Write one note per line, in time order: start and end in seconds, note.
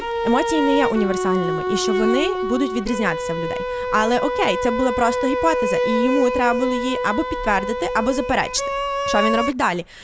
0.00 0.94 A#4
0.94 2.85 F#4
2.87 8.57 B4
8.57 9.52 C#5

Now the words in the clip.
Емоції не є універсальними і що вони будуть відрізнятися в людей. Але окей, це була просто гіпотеза, і йому треба було її або підтвердити, або заперечити. Що він робить далі?